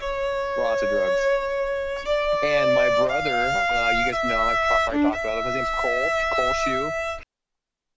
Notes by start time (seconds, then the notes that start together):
0.00 C#5
2.05 D5
3.09 F5
4.12 E5
4.90 D4
5.12 E5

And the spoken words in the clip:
Lots of drugs. And my brother, uh, you guys know him. I've probably talked about him. His name's Cole. Cole Shoe.